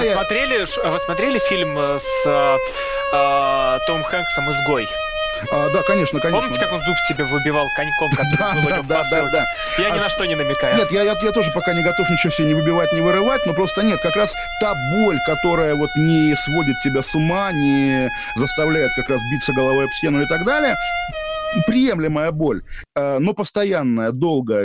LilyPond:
\new Staff \with { instrumentName = "violin" } { \time 4/4 \tempo 4 = 88 dis''4 cis''2 c''4 | cis''4 dis''4 f''4 dis''4 | cis''4 dis''4 f''8 fis''8 gis''4 | g''4 f''4 dis''4 d''4 |
dis''4 f''4 d''2 | dis''4 f''2 fis''4~ | fis''4 gis''2 fis''4 | gis''4. fis''8 f''4 dis''4 | }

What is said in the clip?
А вы смотрели, а вы смотрели фильм э, с а, а, Том Хэнксом «Изгой»? А, да, конечно, конечно. Помните, да. как он зуб себе выбивал коньком, который да, был да, у него да, в посылке? Да, да. Я а, ни на что не намекаю. Нет, я, я, я тоже пока не готов ничего себе не выбивать, не вырывать, но просто нет, как раз та боль, которая вот не сводит тебя с ума, не заставляет как раз биться головой об стену и так далее, приемлемая боль, э, но постоянная, долгая.